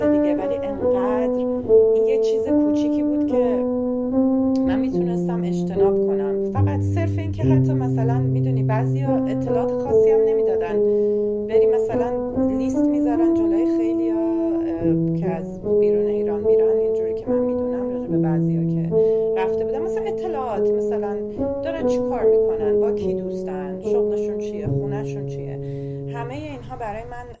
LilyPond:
\new Staff \with { instrumentName = "tuba" } { \time 4/4 \tempo 4 = 73 d'8 cis'8 b4 a4 d'4 | b4 c'4 f4 g4 | g,4 c2 c'8 b8 | a4 gis4 a8 b8 c'8 d'8 |
e'2 e8 fis8 gis4 | a4 b4 e4 a4~ | a4 gis4 cis'8 b8 a8 gis8 | fis4 gis4 cis2 | }